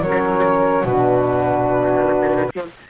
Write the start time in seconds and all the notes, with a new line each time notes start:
0.00 F#3 C#4 A#4 C#5
0.84 B2 D4 F#4 B4